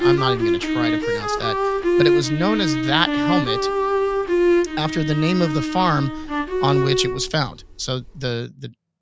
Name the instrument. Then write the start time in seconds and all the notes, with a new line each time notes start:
viola
0.00 F4
0.17 G4
0.40 F4
0.62 D#4
1.02 A#4
1.21 G#4
1.41 G4
1.83 F4
2.23 D#4
3.04 D4
3.45 G4
4.28 F4
4.65 D#4
6.28 D4
6.47 F#4